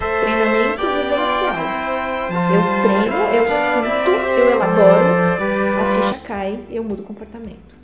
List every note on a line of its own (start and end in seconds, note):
0.00 0.78 A3
0.00 0.76 A4
0.00 0.76 C5
0.00 0.77 E5
0.76 1.53 B3
0.76 1.15 G4
0.76 1.53 D5
0.76 2.30 G5
1.16 1.55 F4
1.53 2.29 C4
1.53 2.32 E4
1.53 3.47 C5
2.29 2.66 F3
2.29 3.07 F4
2.29 3.07 A5
2.66 3.05 G3
3.07 3.45 A3
3.07 3.45 E4
3.07 3.82 F5
3.45 3.83 B3
3.45 3.86 D4
3.45 4.25 D5
3.82 4.60 C4
3.82 4.05 E4
3.82 4.59 E5
4.05 4.22 F4
4.22 4.61 G4
4.22 5.39 C5
4.60 5.37 F3
4.60 5.38 A4
4.60 6.12 D5
5.38 6.12 G3
5.38 5.77 G4
5.38 6.12 B4
5.78 6.12 F4